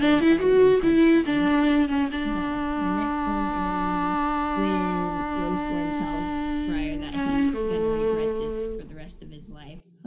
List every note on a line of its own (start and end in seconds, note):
0.00 0.20 D4
0.20 0.38 E4
0.38 0.80 F#4
0.82 1.24 E4
1.25 1.88 D4
1.88 2.09 C#4
2.12 7.12 D4
7.12 7.53 C#4
7.53 8.79 A3